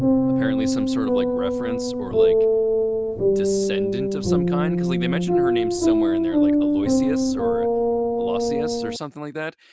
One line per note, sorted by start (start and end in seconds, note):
0.00 1.05 C4
1.05 2.10 B3
2.12 3.17 A3
3.19 4.24 G3
4.24 5.28 F3
5.28 5.80 F4
5.81 6.32 E4
6.32 6.84 D4
6.85 7.37 C4
7.38 8.96 A#3